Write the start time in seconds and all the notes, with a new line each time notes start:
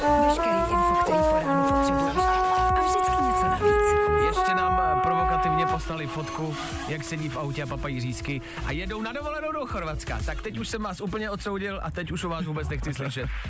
0.00 D4
0.36 E4
0.70 F4
1.09 D#4
1.43 C#4
2.15 F#4
3.60 G#4
4.35 F#4
5.79 E4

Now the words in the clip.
Veškerý info, který po ránu potřebuješ. A vždycky něco navíc. Ještě nám eh, provokativně poslali fotku, jak sedí v autě a papají řízky a jedou na dovolenou do Chorvatska. Tak teď už jsem vás úplně odsoudil a teď už o vás vůbec nechci slyšet.